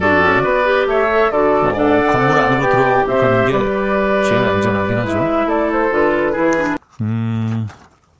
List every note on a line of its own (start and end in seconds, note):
0.00 0.22 D4
0.00 0.63 F#4
0.00 0.42 A4
0.00 0.87 D5
0.22 0.44 C#4
0.43 0.86 B3
0.43 0.87 B4
0.63 1.07 G4
0.86 1.30 A3
0.86 1.31 C#5
0.86 1.31 E5
1.11 1.33 A4
1.30 1.74 D3
1.30 1.75 F#4
1.30 1.73 A4
1.30 1.75 D5
1.73 2.17 D4
1.73 2.62 A4
1.73 3.05 D5
1.73 2.62 F#5
2.17 2.59 C4
2.59 3.02 B3
2.59 5.03 G4
2.59 3.06 G5
3.06 3.50 C4
3.06 3.52 C5
3.06 3.51 E5
3.51 5.02 G3
3.51 5.47 B4
3.51 5.05 D5
5.02 5.45 G#3
5.02 5.90 E4
5.02 5.49 E5
5.45 5.89 A3
5.45 6.32 A4
5.45 5.71 D5
5.72 5.93 C5
5.90 6.34 D3
5.90 6.33 F4
5.90 6.77 B4
6.32 6.77 E3
6.32 6.55 E4
6.32 6.76 G#4
6.58 6.77 D4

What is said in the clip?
되고, 어, 건물 안으로 들어가는 게 제일 안전하긴 하죠. 음,